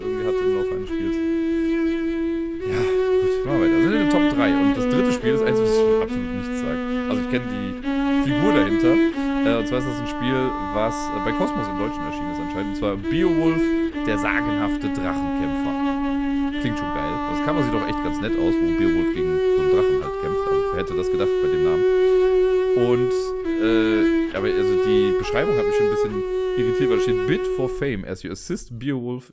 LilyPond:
\new Staff \with { instrumentName = "viola" } { \time 4/4 \tempo 4 = 69 fis'4 e'2 fis'4 | e'8 d'8 cis'8 b8 a4 b4~ | b4 cis'8 d'8 e'8 cis'8 d'4~ | d'2. e'4 |
d'4 cis'2 d'4~ | d'4 e'4 fis'4 g'4 | fis'2. e'4 | fis'4 gis'4 fis'2 | }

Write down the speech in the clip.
irgendwie hat im Laufe eines Spiels. Ja, gut, machen wir weiter. Das sind in den Top 3. Und das dritte Spiel ist eins, was ich absolut nichts sagt. Also ich kenne die Figur dahinter. Äh, und zwar ist das ein Spiel, was äh, bei Cosmos im Deutschen erschienen ist anscheinend. Und zwar Beowulf, der sagenhafte Drachenkämpfer. Klingt schon geil. Das Cover sieht doch echt ganz nett aus, wo Beowulf gegen so einen Drachen halt kämpft. Also wer hätte das gedacht bei dem Namen? Und äh, aber also die Beschreibung hat mich schon ein bisschen irritiert, weil da steht Bit for Fame as you assist Beowulf